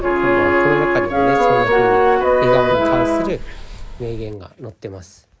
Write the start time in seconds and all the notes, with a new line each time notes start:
0.00 C#3 F4 G#4 C#5
1.08 C#4 G#4 C#5 F5
1.37 B3
1.66 A#3 F#4 F#5
2.19 B3 B4 D#5
2.73 G#3 E4 E5